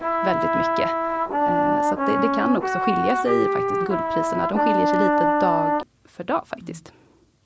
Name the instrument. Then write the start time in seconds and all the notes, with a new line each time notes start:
trombone
0.00 E4
1.32 D4
1.96 C#4
2.62 F#4
3.26 G4
3.90 E4
4.56 D4